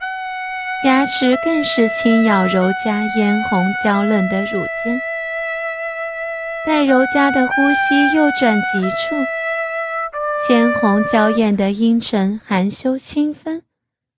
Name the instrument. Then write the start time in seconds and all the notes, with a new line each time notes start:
trumpet
0.00 F#5
1.31 E5
2.61 F#5
3.93 E5
6.87 F#5
7.50 G5
8.15 F#5
8.81 E5
10.13 D5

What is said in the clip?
牙齿更是轻咬柔嘉嫣红娇嫩的乳尖。在柔嘉的呼吸又转急处，鲜红娇艳的阴唇含羞轻分，